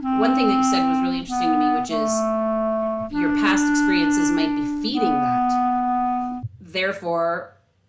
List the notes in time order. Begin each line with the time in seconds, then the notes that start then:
0.00 C4
1.27 B3
1.87 A3
3.11 D4
4.91 B3